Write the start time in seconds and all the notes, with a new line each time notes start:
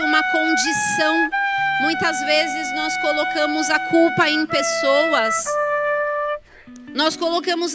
0.00 F#5
0.64 G#5
1.31 G5
1.93 F#5
4.49 E5
5.45 D5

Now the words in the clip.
uma condição Muitas vezes nós colocamos a culpa em pessoas. Nós colocamos